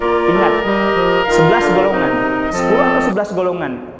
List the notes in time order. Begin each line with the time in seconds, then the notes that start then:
0.00 A#3 F4 A#4 D5
0.33 A3
0.62 G3 G4 D#5
0.93 F3
1.23 D#3 F4 F5
1.59 D3
1.88 C3 D#4 D#5
2.51 F3 C4 A4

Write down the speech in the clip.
Ingat, 11 golongan, 10 atau 11 golongan